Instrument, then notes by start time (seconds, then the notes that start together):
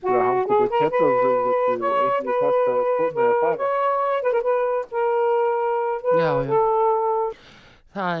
saxophone
0.02 F#4
0.46 G#4
0.69 A#4
0.89 B4
1.79 C#5
2.24 B4
3.13 A#4
3.56 C#5
4.22 B4
4.33 A#4
4.41 B4
4.91 A#4
6.01 B4
6.45 A4